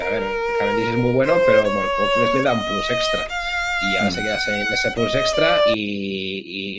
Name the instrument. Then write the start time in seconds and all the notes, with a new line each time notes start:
violin
0.00 A#4
1.23 C5
1.64 C#5
2.46 D#5
3.29 F5
4.13 F#5
4.97 D#5
5.33 D5